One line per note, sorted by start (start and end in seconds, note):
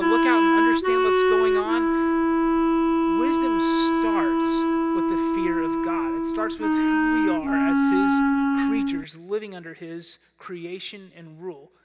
0.00 0.81 E4
0.81 1.63 F#4
1.64 6.57 E4
6.58 7.40 D#4
7.40 9.04 C#4